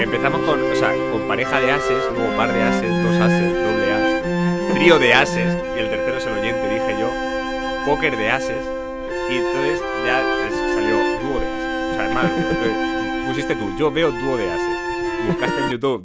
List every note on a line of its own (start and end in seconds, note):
0.00 1.41 C3
0.00 1.40 E4
0.00 1.43 G4
0.00 1.40 C5
1.40 1.76 C4
1.40 2.12 G4
1.40 15.40 C5
1.40 2.10 E5
1.79 2.14 A#3
2.12 2.48 G#3
2.12 2.82 C4
2.12 2.83 F5
2.48 2.83 G3
2.82 3.50 F3
2.82 3.85 F4
2.82 3.52 G#5
3.50 4.20 C4
3.50 4.22 G5
3.85 4.20 E4
4.22 4.58 F3
4.22 5.62 F4
4.22 5.62 A5
4.58 4.93 G3
4.96 5.27 A3
5.27 5.58 F3
5.58 9.07 C4
5.58 9.10 E4
5.58 9.09 G5
9.09 9.79 F4
9.09 9.78 F4
9.09 9.79 A5
9.78 10.49 E4
9.78 10.47 G4
9.78 10.50 G5
10.47 11.18 D4
10.47 11.17 F4
10.47 11.19 A5
11.19 13.99 C4
11.19 13.98 E4
11.19 13.98 G5
13.99 15.04 F4
13.99 15.72 F4
13.99 15.37 A5
15.04 15.37 E4
15.37 15.72 D4
15.37 15.72 A#4
15.37 15.72 A#5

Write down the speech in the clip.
Empezamos no sé. con, o sea, con pareja de ases, luego par de ases, dos ases, doble as, trío de ases, y el tercero es el oyente, dije yo, póker de ases, y entonces ya es- salió dúo de ases. O sea, es más, eh, pusiste tú, yo veo dúo de ases. Buscaste en YouTube